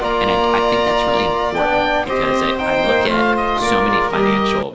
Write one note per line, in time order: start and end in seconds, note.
0.00 1.55 A#3
0.00 1.54 F4
0.00 2.04 D5
0.00 1.54 A#5
1.54 2.07 B3
1.54 2.06 D4
1.54 2.05 G5
2.04 2.83 C4
2.04 2.59 G4
2.04 3.58 C5
2.04 2.58 D#5
2.58 3.09 D#4
2.58 3.09 G5
2.83 3.05 A#3
3.05 3.56 A3
3.05 4.12 F4
3.05 3.35 F5
3.36 3.61 D#5
3.61 3.88 A#3
3.61 4.63 A#4
3.61 4.10 D5
3.88 4.12 G#3
4.10 4.63 G3
4.10 4.63 G4
4.10 4.62 D#5